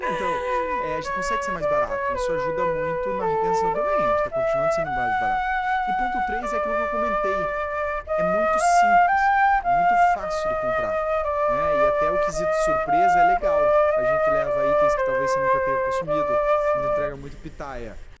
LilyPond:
\new Staff \with { instrumentName = "flute" } { \time 4/4 \tempo 4 = 112 b'2 cis''4 d''8 cis''8 | b'2 a'4 d''4 | e''4 fis''2. | d''2. dis''4 |
f''4 g''4 f''4 dis''4~ | dis''4 d''2 dis''4 | f''4 d''4 dis''4 d''4 | c''2 d''2 | }